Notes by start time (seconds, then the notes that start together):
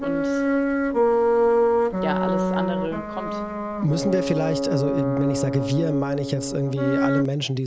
0.00 C#4
0.93 A#3
1.91 F#3
2.91 G#3
3.85 C#3
6.75 C#4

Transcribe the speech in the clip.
Und ja, alles andere kommt. Müssen wir vielleicht, also wenn ich sage wir, meine ich jetzt irgendwie alle Menschen, die